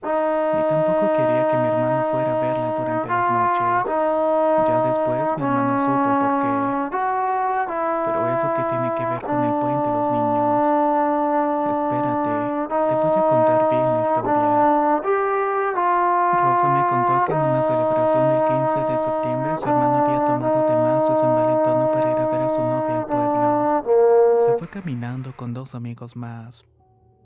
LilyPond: \new Staff \with { instrumentName = "trombone" } { \time 4/4 \tempo 4 = 78 dis'1 | f'4 dis'2 cis'4~ | cis'4 fis'4 e'2 | d'1~ |
d'8 dis'2 d'4 g'8~ | g'8 f'2 dis'4.~ | dis'4. d'4 dis'4.~ | dis'2 d'4 ais4 | }